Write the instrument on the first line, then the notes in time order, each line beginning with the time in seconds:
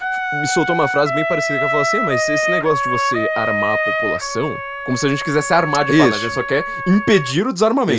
trumpet
0.00 F#5
1.05 E5
2.09 D#5
2.65 C#5
3.13 D#5
4.20 C#5